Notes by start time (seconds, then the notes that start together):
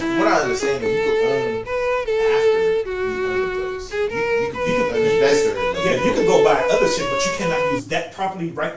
0.00 E4
0.42 F#4
0.59 G#4
0.81 A4
1.65 B4
2.05 A4
2.85 F#4
3.90 G#4
4.09 A#4
4.54 B4
4.93 A4
5.55 B4
5.74 C#5
5.95 B4
6.18 A4
6.57 B4
6.98 C#5
7.38 B4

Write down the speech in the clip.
From what I understand, though, you could own after you own the place. You you could be You could- an you- investor. Like yeah, you could go buy other shit, but you cannot use that property right